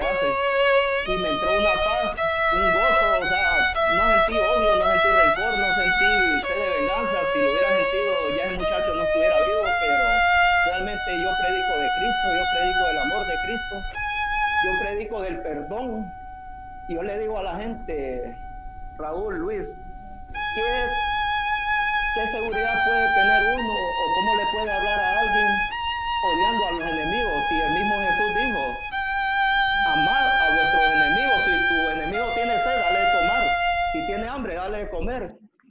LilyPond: \new Staff \with { instrumentName = "violin" } { \time 4/4 \tempo 4 = 56 cis''4 dis''4 e''4 fis''8 e''8 | dis''8 e''8 fis''4 cis''2 | dis''4 f''4 fis''2~ | fis''4 gis''4 fis''2~ |
fis''2. gis''4~ | gis''4 g''4 ais''4 gis''4 | ais''4 gis''2 g''4~ | g''2 f''2 | }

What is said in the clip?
hacen. Y me entró una paz, un gozo, o sea, no sentí odio, no sentí rencor, no sentí sed de venganza. Si lo hubiera sentido, ya ese muchacho no estuviera vivo, pero realmente yo predico de Cristo, yo predico del amor de Cristo, yo predico del perdón. Y yo le digo a la gente, Raúl, Luis, ¿qué, qué seguridad puede tener uno o cómo le puede hablar a alguien odiando a los enemigos? Si el mismo Jesús dijo, amad a vuestros enemigos, si tu enemigo tiene sed, dale tomar, si tiene hambre, dale comer.